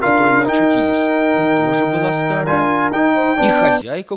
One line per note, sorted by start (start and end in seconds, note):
0.00 0.48 D4
0.00 0.44 F4
0.00 3.14 A#4
0.00 0.45 F5
0.44 2.45 D#4
0.44 1.35 D#4
0.44 2.46 G5
1.35 2.47 D#3
2.46 2.90 D4
2.46 2.91 F4
2.46 2.90 G#5
2.90 3.35 D#4
2.90 3.36 D#4
2.90 3.81 G5
3.14 3.36 C5
3.36 3.82 B3
3.36 3.80 D4
3.36 3.81 D5